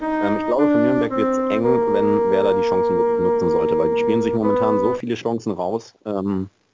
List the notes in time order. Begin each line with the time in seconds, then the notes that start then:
0.00 D#4
0.56 D4
1.09 C4
1.62 A#3
4.41 B3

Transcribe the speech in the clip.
Ähm, ich glaube, für Nürnberg wird es eng, wenn Werder die Chancen nutzen sollte, weil die spielen sich momentan so viele Chancen raus, ähm,